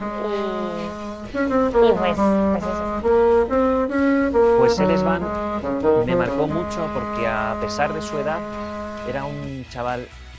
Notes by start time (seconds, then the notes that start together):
0.00 G#3
1.33 C#4
1.49 C4
1.72 A#3
1.94 G#3
2.16 G3
2.60 G#3
3.02 A#3
3.49 C4
3.88 C#4
4.32 A#3
4.76 F#3
5.20 G#3
5.61 C#3
5.82 D#3
6.07 F3
6.25 C#3
6.48 G#3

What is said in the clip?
y, y pues, pues eso. Pues Elesvan me marcó mucho porque a pesar de su edad era un chaval